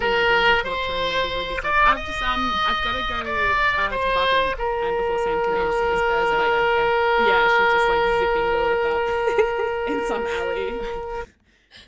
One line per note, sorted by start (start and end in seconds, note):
0.00 0.63 A#4
0.63 1.61 C5
1.63 1.95 D5
1.95 3.24 D#5
3.24 3.90 D5
3.90 4.55 C5
4.58 11.25 A#4